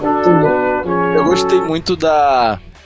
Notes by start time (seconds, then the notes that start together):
0.00 D4 F#4 A4
0.43 B3 B4
0.83 F3 C#4 G#4 C#5
1.29 F#3 F#4 A4